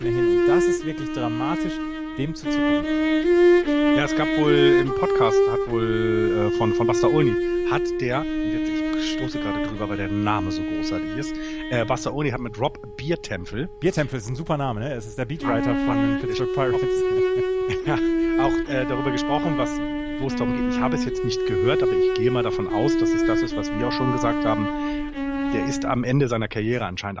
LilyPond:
\new Staff \with { instrumentName = "viola" } { \time 4/4 \tempo 4 = 74 f'4 dis'2 d'8 dis'8 | f'8 d'8 dis'8 f'8 g'4 f'4~ | f'2 dis'4. d'8 | dis'2. gis'4~ |
gis'2. cis'4 | fis'2 e'4 d'4~ | d'4 b4 fis'2 | e'4 d'2 cis'4 | }